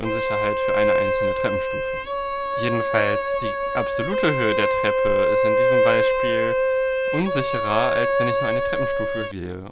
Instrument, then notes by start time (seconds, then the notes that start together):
violin
0.03 C5
2.05 C#5
4.11 C5
7.25 C#5